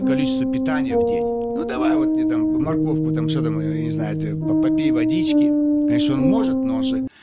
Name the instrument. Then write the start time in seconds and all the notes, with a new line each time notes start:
tuba
0.00 C4
0.89 A#3
1.75 D#4
2.64 D#3
4.41 D#4
5.27 D4
6.18 C4